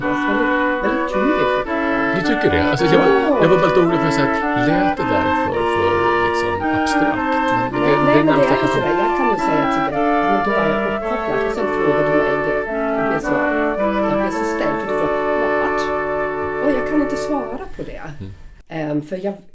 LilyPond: <<
  \new Staff \with { instrumentName = "flute" } { \time 4/4 \tempo 4 = 109 b'4. cis''8 d''4 e''4 | fis''2 d''4 e''4 | fis''8 g''8 a''4 ais''2 | g''4 a''4 ais''2 |
a''4. g''8 f''4 e''4~ | e''4 d''2 e''4 | d''2 cis''4 d''4~ | d''1 | }
  \new Staff \with { instrumentName = "oboe" } { \time 4/4 fis'2 b'4 a'4~ | a'8 b'8 cis''4 b'4 a'4~ | a'8 b'8 c''4 d''2 | ais'4 c''4 d''4 c''4~ |
c''8 d''8 e''4 d''2 | cis''4 a'2~ a'8 g'8 | fis'4 b'8 a'16 g'16 a'2~ | a'1 | }
  \new Staff \with { instrumentName = "clarinet" } { \time 4/4 d'4. e'8 fis'4 e'4 | d'4 cis'4 fis'4 e'4 | d'4 dis'4 f'2 | dis'2 f'4 g'4 |
f'4 e'4 a'4 ais'4 | a'8 g'8 fis'2 cis'4 | d'4 e'2 fis'4~ | fis'1 | }
  \new Staff \with { instrumentName = "bassoon" } { \time 4/4 b2. cis'4 | d'4 ais4 b4 cis'4 | d'4 c'4 ais2 | dis'8 d'8 c'4 d'4 e'4 |
f'4 cis'4 d'4 g4 | a4 d2 a4 | b8 a8 g4 a4 d4~ | d1 | }
>>